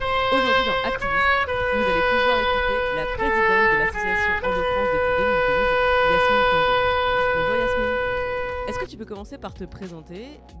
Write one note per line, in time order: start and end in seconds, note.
0.00 0.98 C5
1.00 1.47 C#5
1.47 3.18 B4
3.18 3.91 A4
3.93 4.42 G#4
4.42 8.85 B4